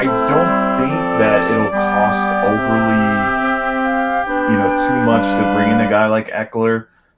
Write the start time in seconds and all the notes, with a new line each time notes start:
0.00 A3 C4 E4 C5
0.45 G3
0.86 F3 A4 D5
1.71 G3 B3 G4
2.55 C3 C4 E5
3.39 C4
3.83 F5
4.23 B3 D4 G5
5.09 G3 B4 F5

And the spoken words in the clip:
I don't think that it'll cost overly, you know, too much to bring in a guy like Ekeler.